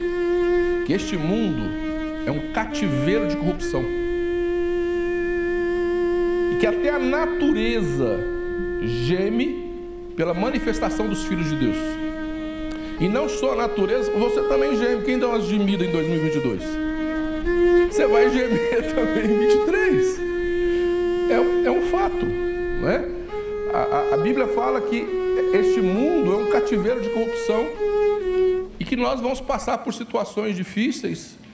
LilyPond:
\new Staff \with { instrumentName = "viola" } { \time 4/4 \tempo 4 = 67 f'4 dis'2 d'4 | f'1~ | f'2.~ f'8 dis'8~ | dis'2~ dis'8 gis'4.~ |
gis'4. ais'4 dis'4 f'8 | gis'8 ais'8 dis'8 gis'8 fis'8 f'4.~ | f'2 gis'2 | fis'4 gis'4 ais'4 gis'8 fis'8 | }